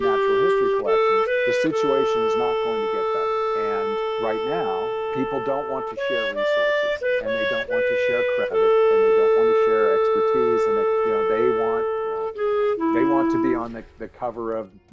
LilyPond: \new Staff \with { instrumentName = "clarinet" } { \time 4/4 \tempo 4 = 141 g'2 a'4 b'4 | a'1~ | a'1~ | a'2 cis''4 d''4~ |
d''8 b'8 cis''4 b'2 | a'1~ | a'1~ | a'4 gis'4 e'2 | }